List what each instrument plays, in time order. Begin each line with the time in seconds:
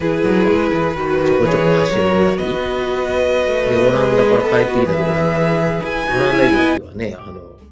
0.00 cello E3, viola E4, violin G#4 B4
0.23 cello F#3
0.47 cello G#3
0.72 cello E3
0.95 cello D#3, viola F#4, violin B4
1.41 cello E3, viola G#4, violin C#5
1.90 cello F#3, viola F#4, violin A#4
2.37 cello B3, violin B4 D#5
3.46 cello A3
3.93 cello G#3, viola G#4
4.40 cello B3, viola A4
4.66 viola F#4
4.85 cello E3, viola G#4
4.91 violin E5
5.82 cello E4, violin G#5
6.06 cello D#4, viola F#4
6.28 cello C#4, viola E4, violin E5
6.53 cello B3, violin D#5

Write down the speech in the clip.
なんか、ちょこちょこ走るぐらい。で、オランダから帰ってきたとこやから、オランダ行った時はね、あの、